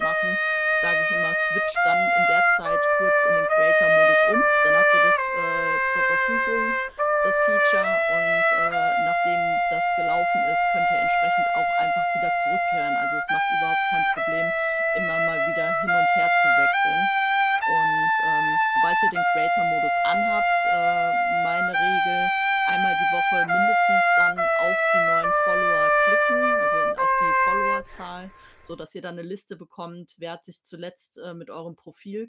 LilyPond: \new Staff \with { instrumentName = "trumpet" } { \time 4/4 \tempo 4 = 69 dis''2 f''4 d''4 | dis''4 d''4 c''2 | d''4 e''4 f''2~ | f''2.~ f''16 g''8.~ |
g''16 e''2 f''4 g''8.~ | g''16 a''4.~ a''16 f''2~ | f''4 g''2 f''4 | e''4 d''2 c''4 | }